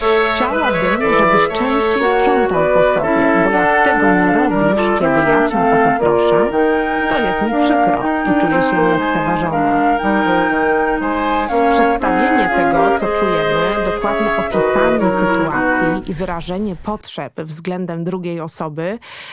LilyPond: <<
  \new Staff \with { instrumentName = "flute" } { \time 4/4 \tempo 4 = 120 e''1 | fis''4 d''4 e''4 fis''4 | f''16 fis''16 f''16 fis''16 d''4 e''4 f''4 | d''4 g''2 f''4 |
g''2 gis''4 f''4 | g''2 gis''4 f''4 | fis''4 f''4 dis''2 | e''4 dis''4 cis''4 b'4 | }
  \new Staff \with { instrumentName = "oboe" } { \time 4/4 cis''4 b'8 cis''8 d''4 cis''4~ | cis''4 b'4 a'2~ | a'4 ais'8 a'8 g'4 a'4 | ais'1~ |
ais'4 c''2 ais'4~ | ais'2 c''4 cis''4 | gis'4. ais'8 c''2 | cis''4 b'4 ais'4 fis'4 | }
  \new Staff \with { instrumentName = "clarinet" } { \time 4/4 a'4 b'4 a'8 gis'8 a'4 | fis'2 e'4 d'4~ | d'4. f'8 e'8 d'8 c'4 | f'4 dis'2 ais4 |
dis'2. d'4 | dis'2. cis'4 | dis'4 f'8 g'8 gis'2~ | gis'4 fis'4 e'16 dis'16 e'8 dis'4 | }
  \new Staff \with { instrumentName = "bassoon" } { \time 4/4 a4 gis4 e4 a4 | ais4 b4 cis'4 d'4 | d4 g4 c'8 ais8 a4 | ais4 dis4 dis'4 d'4 |
dis'8 d'8 c'8 ais8 gis2 | g8 f8 dis4 gis4 ais4 | c'4 cis'4 gis2 | cis4 dis8 e8 fis4 b,4 | }
>>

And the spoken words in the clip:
Chciałabym, żebyś częściej sprzątał po sobie, bo jak tego nie robisz, kiedy ja cię o to proszę, to jest mi przykro i czuję się lekceważona. Przedstawienie tego, co czujemy, dokładne opisanie sytuacji i wyrażenie potrzeb względem drugiej osoby